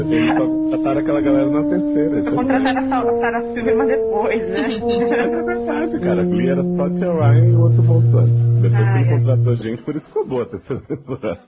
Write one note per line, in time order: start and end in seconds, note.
0.00 1.20 D#4
1.21 2.41 D4
2.42 2.99 C4
2.99 3.59 A#3
3.60 4.80 A3
4.80 5.99 A#3
5.99 7.19 F3
7.19 9.59 A#2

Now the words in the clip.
Eles só contrataram aquela galera na terceira. é Contrataram a Sa- a Sarah Silverman depois, né? Mas é verdade, cara. Glee era só Tia Ryan e o outro montando. Depois Ah, que ele é. contratou gente, por isso ficou boa a terceira temporada.